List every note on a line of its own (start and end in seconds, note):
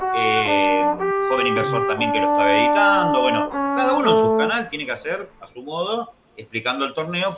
0.00 0.46 F#4
0.46 0.96 D4
0.99 1.98 G4
1.98 3.50 D4
3.52 4.01 C#4
4.01 4.52 A3